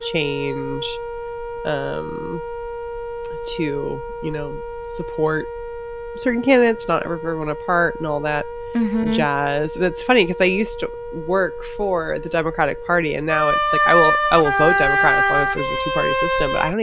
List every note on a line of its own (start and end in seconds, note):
0.00 13.27 A#4
13.28 14.43 D5
14.43 15.56 G4
15.56 16.71 C5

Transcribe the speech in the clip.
change um to, you know, support certain candidates, not rip everyone apart and all that Mhm. jazz. And it's funny because I used to work for the Democratic Party and now it's like I will I will vote Democrat as long as there's a two party system, but I don't